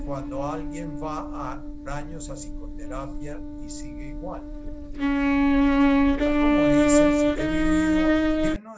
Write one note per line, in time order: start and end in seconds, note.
0.00 4.99 D4
4.99 6.17 C#4
6.19 7.36 D4
7.37 8.55 D#4